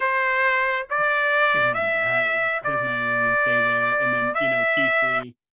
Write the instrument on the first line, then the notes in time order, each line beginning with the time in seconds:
trumpet
0.00 C5
0.89 D5
1.74 E5
2.64 D5
4.34 E5